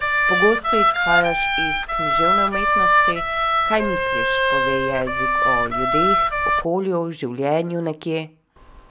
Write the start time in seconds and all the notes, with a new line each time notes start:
0.00 D5
0.63 E5
0.93 F5
1.23 G5
1.88 E5
2.51 D5
3.14 E5
3.78 C5
5.05 D5
5.70 E5
6.30 D5